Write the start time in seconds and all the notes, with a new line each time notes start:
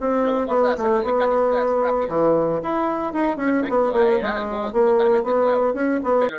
0.00 C4
0.48 B3
0.77 A3
1.03 B3
2.08 E3
2.62 E4
3.13 D#4
3.37 C#4
3.69 B3
3.92 A#3
4.21 G#3
4.72 A#3
5.23 B3
5.74 C#4
6.03 B3